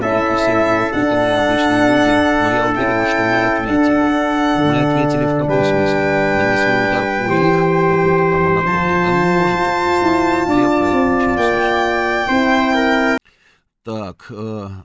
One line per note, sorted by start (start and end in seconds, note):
0.00 0.91 C#4
0.00 0.91 E4
0.00 5.46 A4
0.00 0.91 E5
0.91 2.74 D4
0.91 2.73 D4
0.91 2.73 F#5
2.73 3.66 C#4
2.73 3.64 E4
2.73 3.66 G5
3.66 7.26 D4
3.66 4.55 D4
3.66 5.48 F#5
4.55 5.46 D3
5.47 7.26 G3
5.47 7.29 B4
5.47 8.66 G5
7.26 8.62 E3
7.26 8.62 G4
7.26 10.47 C5
8.64 9.55 F3
8.64 12.30 F4
8.64 11.37 A5
9.55 10.00 F4
10.01 10.46 E4
10.46 10.91 D4
10.46 12.28 D5
10.92 11.36 C4
11.36 12.27 A#3
11.36 13.18 G5
12.28 13.18 C4
12.28 13.18 E4
12.28 12.73 C5
12.74 13.18 A#4